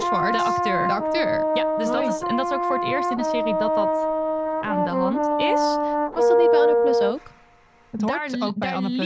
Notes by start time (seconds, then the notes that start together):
0.00 F4
0.98 D#4
2.20 F4
3.17 D#4
4.65 D4
4.90 C4
5.12 D4
6.16 A#3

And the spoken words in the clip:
Schwartz. de acteur. De acteur. Ja, dus Mooi. dat is, en dat is ook voor het eerst in een serie dat dat aan de hand is. Was dat niet bij Anne Plus ook? Het hoort daar ook bij daar, Anne Plus.